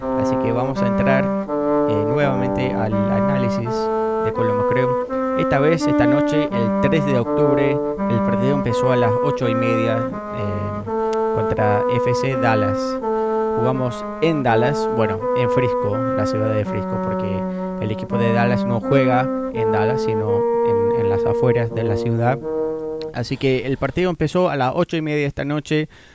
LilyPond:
\new Staff \with { instrumentName = "bassoon" } { \time 4/4 \tempo 4 = 83 c4 g4 d4 g,4 | g4 a4 b4 c'4 | d'4 g4 d4 g4 | b4 c'4 gis4 a4 |
b4 c'4 a4 gis4 | a4 b4 c'4 fis4~ | fis4 g4 c'4 a4 | ais2 ais,4 dis4 | }